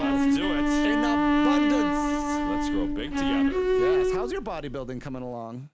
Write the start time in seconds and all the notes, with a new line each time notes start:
0.00 C#4
0.40 D4
3.11 C#4
3.51 F#4